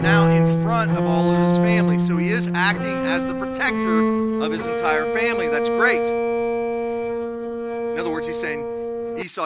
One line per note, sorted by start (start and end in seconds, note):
0.00 0.89 E3
0.89 2.74 F3
2.77 3.67 C4
3.67 4.59 A3
4.59 9.21 A#3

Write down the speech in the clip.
now in front of all of his family. So he is acting as the protector of his entire family. That's great. In other words, he's saying, Esau,